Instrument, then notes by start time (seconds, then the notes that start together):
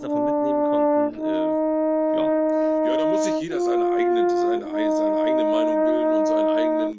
horn
0.00 D4
1.13 D#4
3.49 F4
4.63 D#4